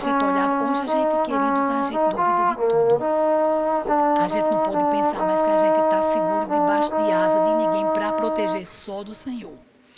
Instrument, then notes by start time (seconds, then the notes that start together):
trombone
0.00 C#4
0.87 D#4
1.29 C#4
1.92 D#4
2.16 F4
2.56 A#3
2.99 D#4
3.87 D4
4.29 D#4
4.72 D4
5.19 D#4
6.47 D4
6.90 D#4